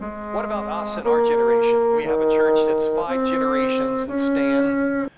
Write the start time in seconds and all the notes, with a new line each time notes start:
0.00 G#3
1.03 A#3
2.03 D#3
3.06 C4
4.07 C#4